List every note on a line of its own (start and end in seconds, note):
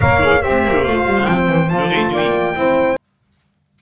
0.00 0.44 A#3
0.00 0.21 A#4
0.00 0.42 C#5
0.00 0.42 F5
0.21 0.41 G#4
0.41 0.65 C4
0.41 0.83 G4
0.41 2.12 C5
0.41 0.84 E5
0.65 0.86 A#3
0.84 1.05 A3
0.84 1.26 F4
0.84 1.26 F5
1.05 1.26 G3
1.26 1.48 F3
1.26 1.68 C4
1.26 1.69 G5
1.48 1.69 E3
1.68 1.91 F3
1.68 2.53 F4
1.68 2.11 A5
1.95 2.11 A3
2.11 2.54 A#3
2.11 2.54 D5
2.11 2.97 G5
2.53 2.97 C4
2.53 2.96 E4
2.53 2.97 C5